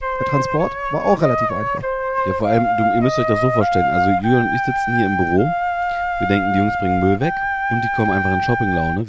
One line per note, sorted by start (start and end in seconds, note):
0.01 0.58 C5
0.58 1.18 C#5
1.20 1.49 D#5
1.49 1.79 C#5
1.81 2.42 C5
2.43 3.01 F5
3.01 3.60 D#5
3.60 4.20 F5
4.22 5.38 G5
5.38 7.18 F5
7.19 8.99 G5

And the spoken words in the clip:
Der Transport war auch relativ einfach. Ja, vor allem, du, ihr müsst euch das so vorstellen. Also Julian und ich sitzen hier im Büro. Wir denken, die Jungs bringen Müll weg. und die kommen einfach in Shopping-Laune.